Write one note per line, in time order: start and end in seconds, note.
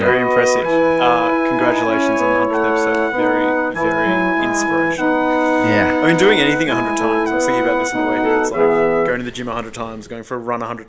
0.00 0.62 B3
0.00 0.63 F#4
0.00 1.86 B4
0.00 0.62 D#5
0.62 1.23 E3
0.62 3.11 E4
0.62 2.49 G#5
1.26 1.56 E4
1.56 1.86 D#4
1.86 2.16 C#4
1.86 3.11 C#5
2.16 2.47 B3
2.48 3.10 A3
2.48 3.73 F#5
3.10 3.72 B3
3.10 3.74 D#4
3.10 8.20 B4
3.73 4.04 E3
3.73 4.94 E4
3.73 4.97 G#5
4.04 4.35 F#3
4.36 4.67 G#3
4.67 4.96 E3
4.94 6.66 B3
4.94 6.64 D#4
4.94 6.66 F#5
6.64 6.97 G#3
6.64 7.88 E4
6.64 7.25 G#5
6.97 7.28 A3
7.25 7.90 B3
7.25 8.49 F#5
7.89 8.51 B2
7.89 8.51 D#4
8.20 8.51 A4
8.52 9.16 E3
8.52 9.14 B3
8.52 9.14 G#4
8.52 9.14 E5